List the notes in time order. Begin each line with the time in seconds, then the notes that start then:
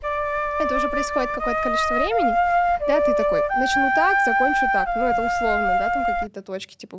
0.02 D5
1.39 D#5
2.09 F5
2.79 D5
3.49 G5
4.86 F5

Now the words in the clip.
это уже происходит какое-то количество времени, да, ты такой, начну так, закончу так, ну, это условно, да, там какие-то точки, типа,